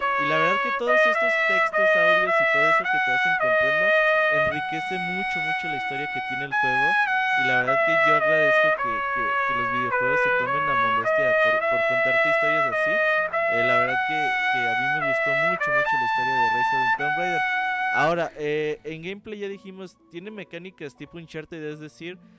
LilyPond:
\new Staff \with { instrumentName = "trumpet" } { \time 4/4 \tempo 4 = 106 cis''4. dis''8 e''4 dis''4 | e''4 fis''4 dis''2 | fis''2.~ fis''8 gis''8~ | gis''8 fis''4 e''4 dis''4 cis''8~ |
cis''4. b'4 cis''4 dis''8~ | dis''8 e''2 dis''4 e''8~ | e''8 fis''2 e''4 d''8 | a''2 fis''2 | }